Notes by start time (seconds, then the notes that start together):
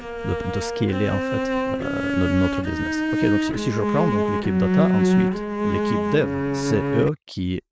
0.00 A#3
0.92 C4
1.82 C#4
2.64 D#4
3.55 G#3
4.44 F#3
5.31 G#3
6.19 C#3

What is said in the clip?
de, de scaler en fait euh, notre business. Ok, donc si, si je reprends donc l'équipe data, ensuite l'équipe dev, c'est eux qui